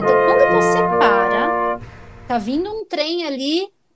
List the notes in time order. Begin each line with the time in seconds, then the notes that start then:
0.00 A3 F4 C5 D#5
0.47 F3 A4
0.88 A#3 A#4 D5